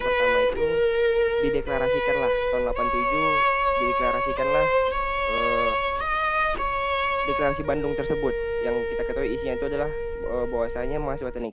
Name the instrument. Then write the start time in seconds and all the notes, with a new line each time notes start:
viola
0.00 B4
0.56 A#4
1.66 B4
2.75 C#5
4.36 C5
4.91 C#5
6.00 D#5
6.58 C#5
7.64 A#4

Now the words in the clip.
pertama itu dideklarasikanlah tahun 87 dideklarasikanlah eh, deklarasi Bandung tersebut. Yang kita ketahui isinya itu adalah eh, bahwasanya mahasiswa teknik